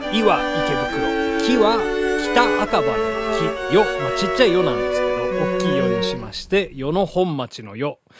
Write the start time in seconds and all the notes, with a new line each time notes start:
0.00 B3 D4 D5 G5
0.87 C#4 E4 A4
1.78 D4 F#4 F#5
2.20 G#4 B4
2.65 A3 A4 C#5 E5
3.12 G4
3.53 A#3 F#4 F#5
3.98 E5
4.43 B3 D5
4.90 B4
5.29 F#3 C#5
5.76 A#4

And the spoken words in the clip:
いは池袋。木は北赤羽の木。よ。まあ、ちっちゃいよなんですけど、大きいよにしまして、与野本町のよ。